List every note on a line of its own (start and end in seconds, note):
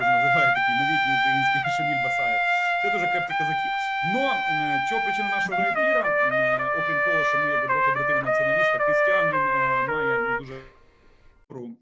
0.00 0.55 F5
0.55 1.64 G5
1.64 3.29 F5
3.29 5.49 G5
5.50 5.75 F5
5.75 6.02 D#5
6.04 6.30 D5
6.30 6.58 D#5
6.58 7.68 D5
7.68 7.94 C5
7.94 8.22 D5
8.25 8.78 D#5
8.78 9.32 D5
9.32 9.87 C5
9.87 10.42 A#4